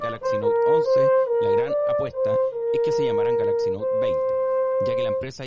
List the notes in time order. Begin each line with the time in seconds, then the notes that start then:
0.00 D5
0.21 C5
0.42 A#4
0.85 C5
1.26 A#4
1.67 D5
2.13 C5
2.52 A#4
3.79 C5